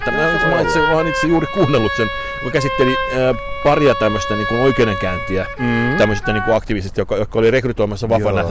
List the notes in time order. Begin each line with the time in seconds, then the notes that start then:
0.00 G#4
0.62 A#4
0.97 C5
1.28 C#5
2.55 C5
3.20 C#5
5.57 G#4
6.22 F#4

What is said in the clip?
Tämä, Joo, se mä, voi mä itse, mä oon itse juuri kuunnellut sen, joka käsitteli äh, paria tämmöistä niin kuin oikeudenkäyntiä mm. tämmöisistä niin kuin aktivisista, jotka, jotka oli rekrytoimassa vapaan